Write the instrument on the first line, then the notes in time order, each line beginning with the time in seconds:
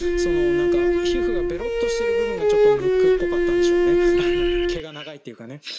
viola
0.00 F4
1.59 A#4
2.38 G#4
2.80 F#4
3.18 F4